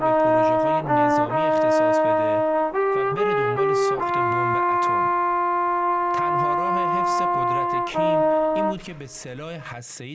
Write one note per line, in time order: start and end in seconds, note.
0.00 0.83 D#4
0.87 1.29 D4
1.29 2.73 D#4
2.73 3.15 G4
3.16 3.56 G#4
3.56 3.97 G4
3.99 7.93 F4
7.93 8.76 D#4